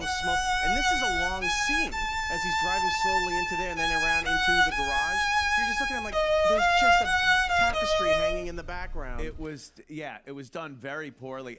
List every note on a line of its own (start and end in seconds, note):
0.00 1.41 F#5
1.41 1.87 G#5
1.92 3.76 A5
3.76 4.23 G#5
4.25 4.71 F#5
4.71 6.12 G#5
6.12 6.58 D#5
6.58 7.04 F5
7.04 7.49 F#5
7.49 7.72 F5
7.73 8.43 D#5